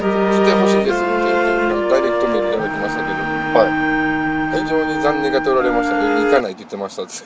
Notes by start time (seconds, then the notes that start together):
0.00 G3 G4 A#4 D#5
0.84 A3 F4 C5 F5
1.71 A#3 A#4 D5
2.57 D#3 D#4 G5
5.57 A#3 D4 F5
5.98 G#4